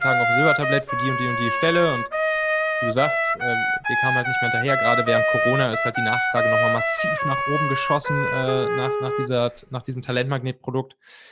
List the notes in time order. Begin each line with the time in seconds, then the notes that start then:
0.00 F5
0.61 D#5
0.87 C#5
2.11 D#5
2.96 E5
3.39 F#5
3.83 G#5
4.23 F#5
4.67 E5
5.05 D#5
5.72 E5
5.94 F#5
6.35 D#5
6.77 E5
6.97 D#5
7.18 C#5
8.04 B4
8.47 G#4